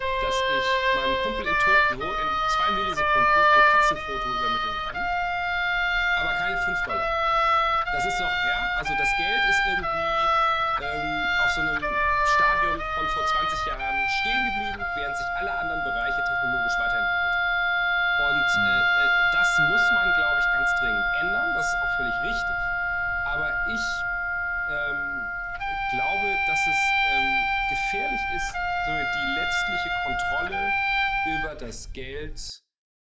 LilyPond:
\new Staff \with { instrumentName = "oboe" } { \time 4/4 \tempo 4 = 61 c''4. d''8 dis''4 d''4 | dis''4 f''2 e''4 | f''4 g''4 e''4 f''4 | d''4 dis''4 g''4 f''4~ |
f''1~ | f''1~ | f''2 g''2~ | g''4 f''2 g''4 | }